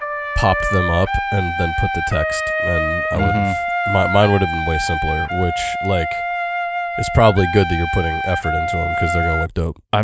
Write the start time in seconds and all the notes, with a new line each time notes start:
0.00 D5
1.06 G5
2.11 D#5
3.18 F5
4.22 G5
5.28 F5
7.36 G5
8.43 F5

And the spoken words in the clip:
popped them up and then put the text and I would Mhm. have my, mine would have been way simpler which like it's probably good that you're putting effort into them because they're gonna look dope I